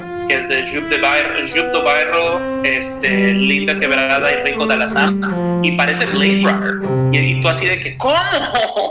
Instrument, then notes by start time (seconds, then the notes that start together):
double bass
0.00 F4
0.74 E4
1.50 B3
2.27 C4
3.04 G3
3.79 C4
4.19 B3
4.54 A3
4.93 G3
5.29 F3
6.09 G3
6.85 C3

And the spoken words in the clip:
que es de Jup de Bairro, este, Linda Quebrada y Rico Dalazán, y parece Blade Runner. Y, tú así de que, ¿cómo?